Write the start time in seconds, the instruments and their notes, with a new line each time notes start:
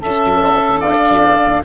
0.00 bassoon C#4, clarinet A4, oboe E5, flute A5
0.80 bassoon D4, oboe D5, flute F5